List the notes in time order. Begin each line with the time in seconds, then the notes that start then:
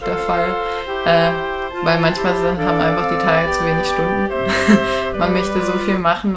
0.00 F4 A4 C5 F5
0.85 E4 G4 G5
1.69 F4 A5
2.15 E4 G4
2.55 D4 A4 D5 F5
2.99 C4
3.41 B3 G4 G5
4.29 C4 C5 E5
5.12 G3 B4 D5
5.56 F4